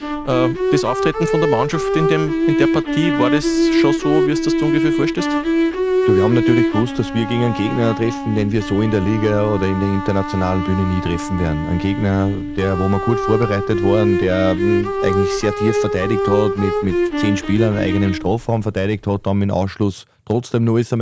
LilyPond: \new Staff \with { instrumentName = "viola" } { \time 4/4 \tempo 4 = 105 d'8 e'8 fis'8 g'8 a'4 g'4 | e'4 d'4 e'4 fis'8 e'8~ | e'4 d'8 e'8 fis'4 e'8. d'16 | cis'2. d'4~ |
d'1~ | d'2 g'2 | f'4 dis'8 f'8 g'4 gis'4 | g'4 gis'8 f'8 d'8 dis'16 f'16 dis'4 | }